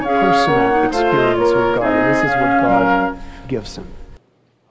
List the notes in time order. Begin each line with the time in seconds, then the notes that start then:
0.00 C#4 G#4 C#5 F5
0.46 A#3 C#4 F#5
0.70 D#4
0.91 A3 F4 C5 F5
1.15 D#5
1.35 A#3 A#4 C#5
1.78 C4 D#4 G#4 D#5
2.25 C#4 F5
2.67 F#3 A#4